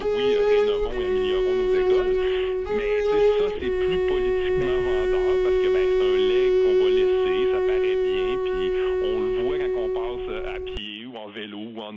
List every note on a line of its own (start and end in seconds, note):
0.00 0.89 G#4
0.91 2.65 F#4
2.65 3.55 G#4
3.61 10.77 F#4